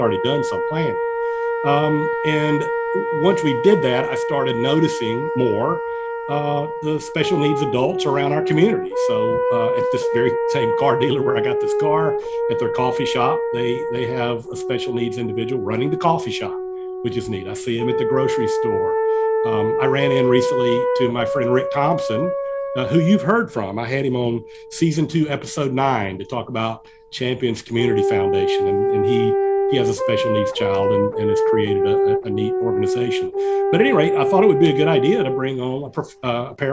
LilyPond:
\new Staff \with { instrumentName = "horn" } { \time 4/4 \tempo 4 = 54 ais'1~ | ais'2~ ais'8 gis'8 fis'4 | b'4 ais'4 gis'4 ais'4~ | ais'4 fis'2. |
a'2 b'4 cis''4~ | cis''4 a'2.~ | a'4 g'2 c''8 b'8 | a'8 g'8 fis'4 g'2 | }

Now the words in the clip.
already done some planning. Um, and once we did that, I started noticing more uh, the special needs adults around our community. So uh, at this very same car dealer where I got this car, at their coffee shop, they they have a special needs individual running the coffee shop, which is neat. I see him at the grocery store. Um, I ran in recently to my friend Rick Thompson, uh, who you've heard from. I had him on season two, episode nine, to talk about Champions Community Foundation, and and he he has a special needs child and, and has created a, a, neat organization. But at any rate, I thought it would be a good idea to bring on a, prof, uh, a pair